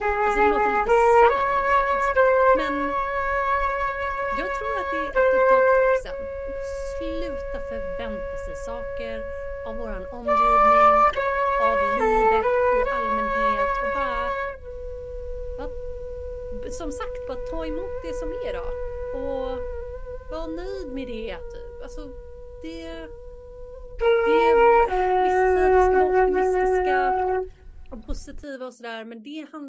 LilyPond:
\new Staff \with { instrumentName = "flute" } { \time 4/4 \tempo 4 = 70 gis'4 ais'8 cis''4 c''8 cis''4~ | cis''2 c''4 cis''4~ | cis''1 | d''4 cis''4 a'8 b'8 cis''4~ |
cis''4 b'2.~ | b'1~ | b'1 | ais'4 fis'2. | }